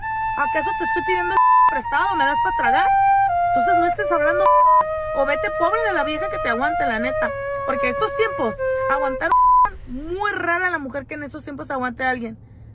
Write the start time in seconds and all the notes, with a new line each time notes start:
0.00 A5
1.83 A#5
2.64 G5
3.28 F5
3.97 D5
4.63 D#5
6.60 F5
6.94 D#5
7.26 C#5
8.57 C5